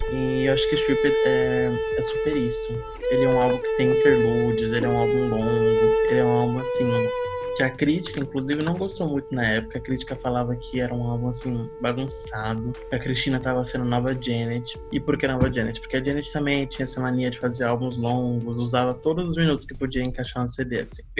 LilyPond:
\new Staff \with { instrumentName = "violin" } { \time 4/4 \tempo 4 = 100 a'1~ | a'4 b'4 a'2 | gis'4 a'2 b'4~ | b'4 a'2.~ |
a'1~ | a'1~ | a'1~ | a'1 | }